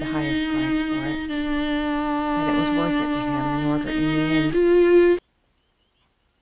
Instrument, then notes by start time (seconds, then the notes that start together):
viola
0.00 D#4
1.28 D4
3.87 D#4
4.52 F4